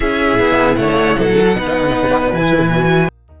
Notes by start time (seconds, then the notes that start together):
0.00 C#4 E4 G#4 E5
0.39 B3
0.76 A3 C#5 F#5
1.18 F#3 A4
1.55 B3 D#4 B4
2.32 E3 E4 G#5
2.71 F#4